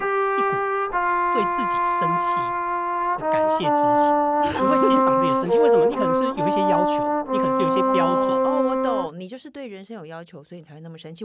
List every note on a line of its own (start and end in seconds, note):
0.00 0.90 G4
0.92 3.19 F4
3.20 3.62 D#4
3.62 4.52 D4
4.57 5.46 C4
5.46 5.91 A#3
5.93 6.35 C4
6.35 7.25 D4
7.25 9.07 C4